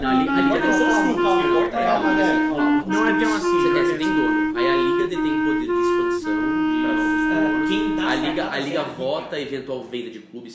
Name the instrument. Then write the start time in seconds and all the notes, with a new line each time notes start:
clarinet
0.02 C4
0.25 C#4
0.57 D#4
1.14 F4
1.71 A#3
1.99 D#4
2.53 D4
2.86 D#4
3.40 F4
3.98 D#4
4.53 F4
5.10 D#4
5.65 F4
6.20 D#4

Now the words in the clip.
Não, a liga- a Não liga tem- são os Calma, clubes, calma, o que importa é a calma, liga. né? assim, vamos lá, os Não é tão assim, Você, não é é, você bem tem assim. dono. Aí a liga detém o poder de expansão para Isso. novos É, donos. quem dá a as liga, a liga é a vota a eventual venda de clubes.